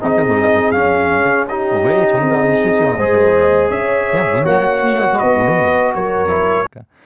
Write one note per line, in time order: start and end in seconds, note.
0.00 0.74 C4
0.00 0.73 D#4
0.00 1.47 G#4
0.00 0.71 D#5
0.71 1.47 C#4
0.71 2.21 C#4
0.71 1.45 F5
1.47 2.98 D#4
1.47 2.21 G4
1.47 3.70 D#5
2.21 2.95 C4
2.21 2.96 G#4
2.95 3.69 G#3
2.95 4.44 G#4
2.95 3.69 C5
3.69 4.44 C#4
3.69 5.17 C#5
3.69 4.44 E5
4.44 5.18 A#3
4.44 6.28 F#4
4.44 5.18 F#5
5.18 5.94 B3
5.18 5.93 B4
5.18 5.92 D#5
5.93 6.67 F#3
5.93 6.67 A#4
5.93 6.67 C#5
6.28 6.65 E4